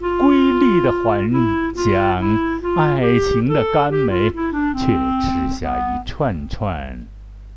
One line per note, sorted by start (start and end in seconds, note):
0.00 1.29 F4
1.29 1.72 E4
1.73 2.17 F4
2.17 2.60 E4
2.60 2.99 F4
2.99 3.42 G4
3.47 3.89 A4
3.89 4.09 G4
4.09 4.31 F4
4.33 4.52 E4
4.52 4.72 D4
4.72 5.59 C4
5.60 6.04 B3